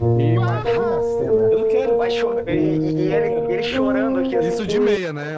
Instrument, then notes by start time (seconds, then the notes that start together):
tuba
0.00 A#2
0.64 A#3
1.26 A3
1.84 A#3
2.49 D#3
3.09 A#3
3.72 C4
4.32 A#3
4.67 G#3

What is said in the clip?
Imagina a cena. Eu não quero. Vai cho- e, e- e ele, ele chorando aqui, assim. Isso de meia, né?